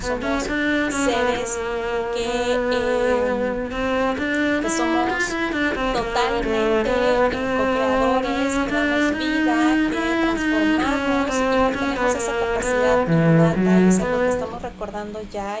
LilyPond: \new Staff \with { instrumentName = "cello" } { \time 4/4 \tempo 4 = 133 b8 cis'8 d'4 cis'8 b8 ais4~ | ais4 b2.~ | b16 c'4 d'4 e'4 f'8 e'16~ | e'16 d'8 c'8 ais4 a4 b8.~ |
b16 c'2 cis'4 d'8.~ | d'16 dis'4.~ dis'16 e'4 dis'4 | cis'4 c'4 cis'8 b8 ais4 | b4 e4 fis4 b4 | }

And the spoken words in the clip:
Somos seres que, em, que somos totalmente eh, co-creadores, que damos vida, que transformamos y que tenemos esa capacidad innata y es algo que estamos recordando ya